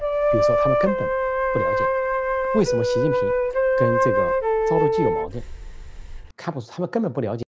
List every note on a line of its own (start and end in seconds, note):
0.00 0.85 D5
0.85 2.62 C5
2.64 3.52 B4
3.54 4.41 C5
4.41 5.29 A4